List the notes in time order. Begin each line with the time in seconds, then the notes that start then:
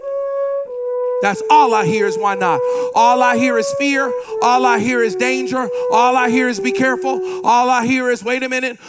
0.00 C#5
0.66 B4
1.32 A4
2.29 B4
2.93 C#5
3.92 B4
4.27 A4
4.53 G4
4.89 F#4
5.57 B4
6.17 A4
6.53 G4
6.84 F#4